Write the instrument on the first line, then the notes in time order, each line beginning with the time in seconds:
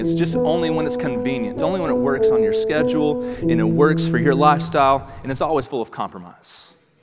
tuba
0.00 E3
0.33 B3
1.56 C#4
1.86 B3
2.17 A3
2.76 B3
3.41 E3